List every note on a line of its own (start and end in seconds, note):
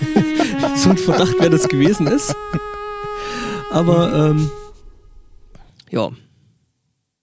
0.00 0.48 D#4
0.49 0.92 C#4
0.92 1.88 F#4
1.92 4.68 G#4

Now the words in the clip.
so einen Verdacht, wer das gewesen ist. Aber ähm, ja,